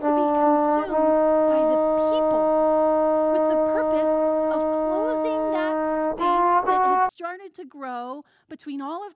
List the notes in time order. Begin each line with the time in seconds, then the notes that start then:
0.00 D4
0.87 D#4
6.19 F4
6.66 F#4